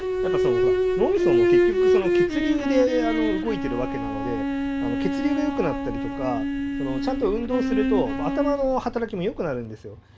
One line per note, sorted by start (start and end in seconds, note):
0.00 1.15 F#4
1.16 1.73 F4
1.73 2.01 F#4
2.03 2.29 F4
2.29 2.58 D#4
2.60 2.87 C#4
2.87 3.45 D#4
3.46 7.49 C#4
7.49 8.06 C4
8.06 8.64 C#4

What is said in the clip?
やっぱそのほら脳みそも結局その血流であの動いてるわけなのであの血流が良くなったりとかそのちゃんと運動すると頭の働きも良くなるんですよ。